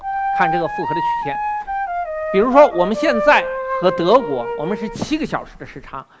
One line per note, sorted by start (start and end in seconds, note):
0.00 0.62 G5
0.63 0.82 G#5
0.82 1.22 A#5
1.22 1.63 G#5
1.66 1.87 G5
1.87 2.05 F5
2.05 2.46 D#5
2.50 2.70 F5
2.71 2.91 D#5
2.93 3.32 D5
3.32 4.16 C5
4.17 5.00 A#4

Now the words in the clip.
看这个复合的曲线。比如说，我们现在和德国，我们是七个小时的时差，